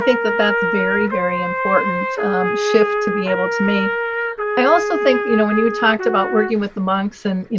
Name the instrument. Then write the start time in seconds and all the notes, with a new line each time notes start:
trumpet
0.00 A#4
1.11 C5
2.17 G#4
3.27 A#4
4.37 G#4
5.99 F#4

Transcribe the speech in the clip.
think that that's very very important um, shift to be able to make. I also think you know when you talked about working with the monks and you